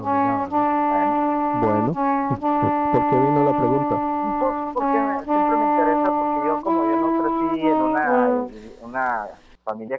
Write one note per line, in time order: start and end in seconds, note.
0.00 0.47 C#4
0.48 1.89 D4
1.90 2.37 C#4
2.38 4.74 D4
4.74 5.21 C#4
5.24 6.62 D4
6.62 7.57 E4
7.57 8.04 D#4
8.04 8.51 B3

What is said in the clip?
obligaba, ¿no? Bueno, Bueno, ¿por qué vino la pregunta? pues porque siempre me interesa porque yo como yo no crecí en una una familia